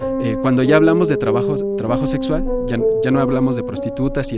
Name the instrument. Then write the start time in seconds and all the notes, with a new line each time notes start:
tuba
0.00 C4
0.62 G#3
1.22 G3
1.87 C4
2.46 B3
2.78 A3
3.12 B3
3.73 C#4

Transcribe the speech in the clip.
Eh, cuando ya hablamos de trabajo, trabajo sexual, ya, ya no hablamos de prostitutas y